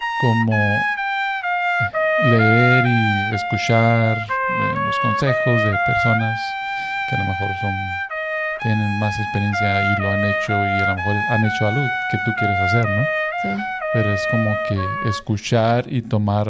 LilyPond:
\new Staff \with { instrumentName = "trumpet" } { \time 4/4 \tempo 4 = 126 ais''4 gis''4 g''4 f''4 | dis''4 f''4 g''4 f''4~ | f''4 c''4 cis''4 dis''4 | f''4 g''2.~ |
g''4 dis''4 gis''2 | f''4 dis''4 f''4 gis''4 | fis''2 f''4 dis''4 | f''8 fis''8 dis''2 cis''4 | }